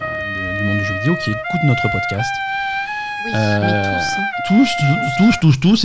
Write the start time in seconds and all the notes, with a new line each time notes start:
0.00 D#5
1.43 F5
2.17 G5
2.87 G#5
3.61 G5
4.32 F5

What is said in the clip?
du monde du jeu vidéo qui écoutent notre podcast. Oui, Euh, mais tous. hein. Tous, tous, tous, tous, tous.